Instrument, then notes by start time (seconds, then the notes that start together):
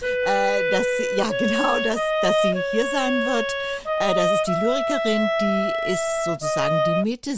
clarinet
0.01 B4
1.29 C#5
1.94 D#5
2.54 C#5
3.84 D#5
4.46 E5
6.40 D#5